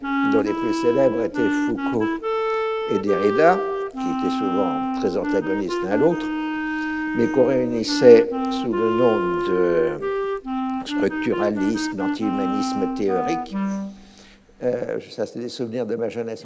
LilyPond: \new Staff \with { instrumentName = "clarinet" } { \time 4/4 \tempo 4 = 138 cis'4 e'2 d'4 | cis'8 e'8 a'2 g'4~ | g'4 c'2. | d'8 dis'8 f'8 d'8 dis'2~ |
dis'2 d'4 c'4 | f'2. g'4 | c'4 d'8 dis'8 f'8 d'8 dis'8 d'8 | c'2 b4 g4 | }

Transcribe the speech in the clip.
dont les plus célèbres étaient Foucault et Derrida, qui étaient souvent très antagonistes l'un à l'autre, mais qu'on réunissait sous le nom de structuralisme, d'anti-humanisme théorique. Euh, ça, c'est des souvenirs de ma jeunesse.